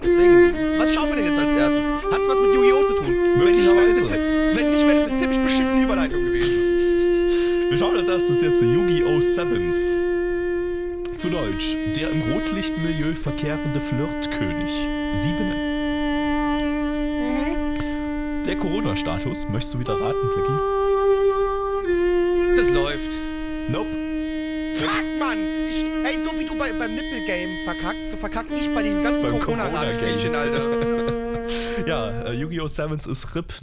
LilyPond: \new Staff \with { instrumentName = "viola" } { \time 4/4 \tempo 4 = 59 f'8 dis'8 d'4 g'4 f'4 | dis'8 d'8 c'4 f'2~ | f'2. dis'4~ | dis'4 d'2.~ |
d'2.~ d'8 g'8~ | g'4. f'4 dis'4.~ | dis'1 | d'4 ais2. | }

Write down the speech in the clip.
Deswegen, was schauen wir denn jetzt als erstes? Hat's was mit Yu-Gi-Oh! zu tun? Möglicherweise. Wenn nicht, wäre das, eine zi- wenn nicht, wäre das eine ziemlich beschissene Überleitung gewesen. Wir schauen als erstes jetzt zu Yu-Gi-Oh! Sevens. Zu Deutsch. Der im Rotlichtmilieu verkehrende Flirtkönig. Siebenen. mhm. Der Corona-Status. Möchtest du wieder raten, Blackie? Das läuft. Nope. Fuck, Mann! Ich, hey, so wie du bei, beim Nippel-Game verkackst, so verkack ich bei den ganzen Corona-Spielchen, Alter. Ja, äh, Yu-Gi-Oh! Sevens ist RIP.